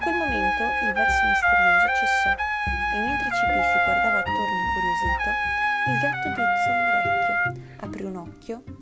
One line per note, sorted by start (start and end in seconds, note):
0.00 0.94 G#5
0.95 1.42 G5
1.42 1.88 F5
1.88 2.35 G5
2.38 3.30 G#5
3.30 4.25 F5
4.25 5.18 A#5
5.18 6.12 G#5
6.13 6.36 F#5
6.37 7.55 F5